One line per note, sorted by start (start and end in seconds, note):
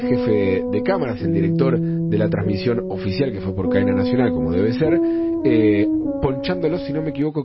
0.00 1.19 B3
1.19 2.39 E3
2.42 3.62 F#3
3.63 4.83 B3
4.84 5.39 E4
5.39 5.99 D#4
6.04 7.22 C#4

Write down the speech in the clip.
jefe de cámaras, el director de la transmisión oficial, que fue por cadena nacional, como debe ser, eh, ponchándolos, si no me equivoco,